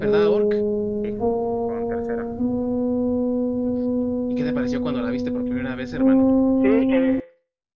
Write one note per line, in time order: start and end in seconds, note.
0.00 1.19 G#3
1.19 2.38 A#3
2.38 5.97 B3
5.97 7.17 C4